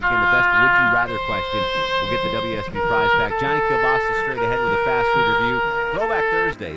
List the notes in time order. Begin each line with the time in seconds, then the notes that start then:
0.01 F4
1.06 C5
2.74 A#4
3.29 A4
4.36 A#4
6.00 A4